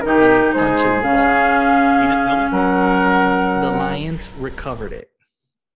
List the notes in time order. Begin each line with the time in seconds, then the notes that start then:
0.00 D#3 D#4 G4 A#4
0.52 G#3 G#4 C5
1.02 C#3 C#4 F5
2.51 F#3 A#4 F#5